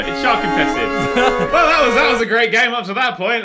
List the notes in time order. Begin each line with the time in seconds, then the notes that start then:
0.00 C#4 G#4 F5
0.38 D#4
0.73 C#4 G#4 C#5
1.11 B3
1.49 A#3 A#4 F#5